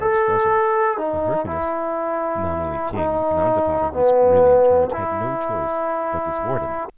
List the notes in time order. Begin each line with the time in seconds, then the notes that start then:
0.00 A4
0.97 D#4
1.46 E4
2.96 D#4
3.92 B3
4.92 E4